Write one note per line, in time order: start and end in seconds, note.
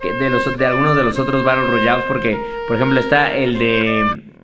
0.00 0.57 C5
0.57 1.14 D5
1.14 2.32 C5
2.32 3.52 A#4
3.53 3.83 C5
3.85 4.15 D5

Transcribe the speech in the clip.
de, los, de algunos de los otros Battle Royales, porque, por ejemplo, está el de,